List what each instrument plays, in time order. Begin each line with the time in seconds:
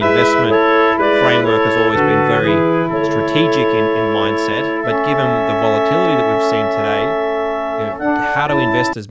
0.00 tuba G#3, saxophone E4, trumpet B4, clarinet E5
0.47 tuba A3, trumpet A4, clarinet C#5
0.97 tuba G#3, trumpet B4, clarinet D5
1.43 tuba A3, trumpet A4, clarinet C#5
1.93 tuba D3, saxophone F#4, clarinet B4
2.39 tuba E3, saxophone E4, trumpet G#4
2.87 tuba A3, trumpet A4, clarinet C#5
4.82 saxophone C#4, clarinet E5
7.98 tuba D4, saxophone D4, clarinet F#5
8.46 tuba C#4, saxophone E4, clarinet A5